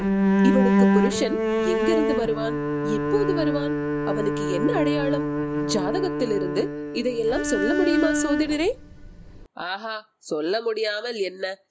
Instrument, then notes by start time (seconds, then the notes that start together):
cello
0.00 G3
1.11 A3
2.24 D3
7.33 D4